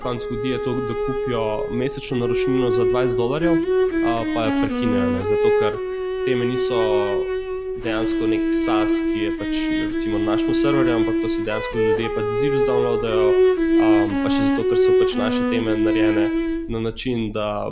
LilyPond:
\new Staff \with { instrumentName = "viola" } { \time 4/4 \tempo 4 = 115 gis'1 | fis'2~ fis'8 e'8 fis'8 e'8 | dis'8 cis'8 b4 gis'4 fis'4~ | fis'2. e'4~ |
e'2 dis'4 e'4~ | e'2 b'8 a'8 gis'4~ | gis'4 fis'4 e'4 cis'4 | fis'4 b4 e'2 | }